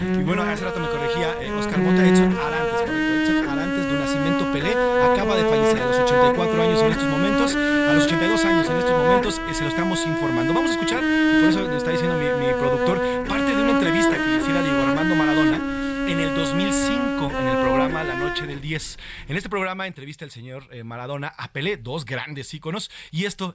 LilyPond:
\new Staff \with { instrumentName = "cello" } { \time 4/4 \tempo 4 = 104 fis8 gis8 ais4. gis8 fis4 | ais4 dis'4 cis'2 | b4 a4 b4 a4 | cis'4 d'4 e'4 b4 |
e'2. dis'4 | b2. cis'4 | e'8 dis'8 cis'4 dis'4 cis'4~ | cis'2 c'4 f'4 | }